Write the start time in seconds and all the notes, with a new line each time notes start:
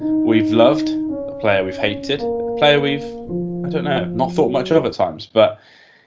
0.00 D#4
1.09 C#4
2.18 A#3
3.29 F3
4.35 F#3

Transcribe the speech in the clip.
we've loved, a player we've hated, a player we've I don't know, not thought much of at times, but